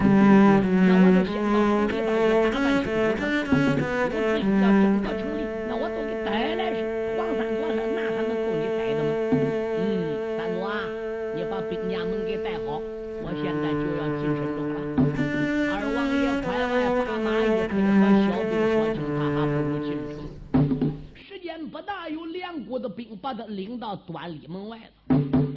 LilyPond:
\new Staff \with { instrumentName = "cello" } { \time 4/4 \tempo 4 = 95 g4 fis4 gis4 a4 | cis'8 a8 d'8 cis'8 b8 a8 g4 | a1~ | a1~ |
a1~ | a4 d2. | d'4 cis'4 b4 a4 | g4 a4 d2 | }